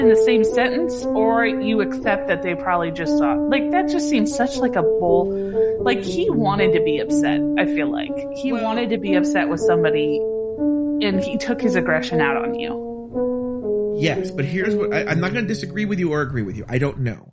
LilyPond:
\new Staff \with { instrumentName = "tuba" } { \time 4/4 \tempo 4 = 119 a4 b4 c'2 | cis'2 d'2~ | d'8 cis'8 b8 a8 g4 a8 g8 | fis8 d8 a4 d'2 |
cis'2 d'4 a4~ | a4 d'4 cis'4 b4 | ais2 b4 gis4 | fis4 gis4 cis2 | }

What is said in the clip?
in the same sentence, or you accept that they probably just saw. Like that just seems such like a bull. Like he wanted to be upset. I feel like he well, wanted to be upset with somebody, and he took his aggression out on you. Yes, but here's what I, I'm not going to disagree with you or agree with you. I don't know.